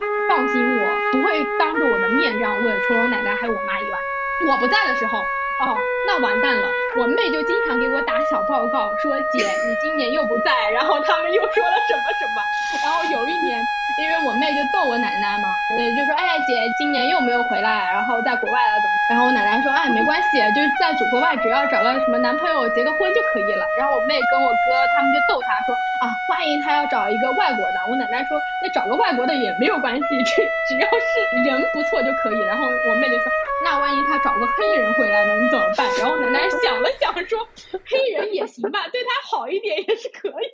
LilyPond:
\new Staff \with { instrumentName = "trumpet" } { \time 4/4 \tempo 4 = 52 gis'4. ais'8 b'4 cis''4~ | cis''4 b'4 ais'4 dis''4~ | dis''2 gis''2~ | gis''2 fis''2 |
gis''2 fis''8 e''8 dis''4~ | dis''4 f''4 fis''2~ | fis''2 e''2 | dis''4 cis''4 dis''4 b'4 | }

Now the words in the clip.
放心我，不会当着我的面这样问，除了我奶奶还有我妈以外。我不在的时候。哦，那完蛋了！我妹就经常给我打小报告，说姐你今年又不在，然后他们又说了什么什么。然后有一年，因为我妹就逗我奶奶嘛，呃，就说哎姐今年又没有回来，然后在国外了怎么？然后我奶奶说哎没关系，就是在国外只要找个什么男朋友结个婚就可以了。然后我妹跟我哥他们就逗她说啊，万一她要找一个外国的，我奶奶说那找个外国的也没有关系，只只要是人不错就可以。然后我妹就说。那万一她找个黑人回来呢？你怎么办？然后奶奶想了想说：“黑人也行吧，对他好一点也是可以